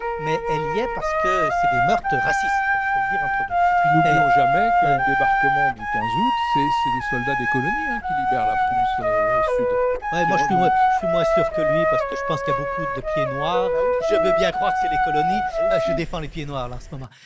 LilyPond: \new Staff \with { instrumentName = "flute" } { \time 4/4 \tempo 4 = 120 ais'2 dis''4 f''4 | g''2. f''4~ | f''2 g''4. gis''8 | ais''2 gis''2 |
fis''2 dis''4 b'4 | gis''4 fis''4 e''4 dis''4 | cis''2 dis''8 cis''8 b'4 | e''4 fis''2 e''4 | }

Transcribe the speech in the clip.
mais elle y est parce que c'est des meurtres racistes, faut le dire entre nous. Et puis n'oublions jamais que le débarquement du 15 août, c'est c'est des soldats des colonies hein, qui libèrent la France euh, sud. Ouais, moi je suis, moins, je suis moins sûr que lui parce que je pense qu'il y a beaucoup de pieds noirs. Bah je veux bien croire que c'est les colonies. Euh, je défends les pieds noirs là, en ce moment.